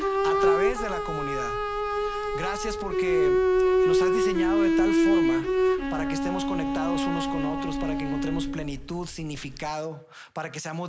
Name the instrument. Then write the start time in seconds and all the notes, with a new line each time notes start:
viola
0.00 G4
0.75 G#4
2.91 F#4
4.34 E4
5.44 F#4
5.78 C#4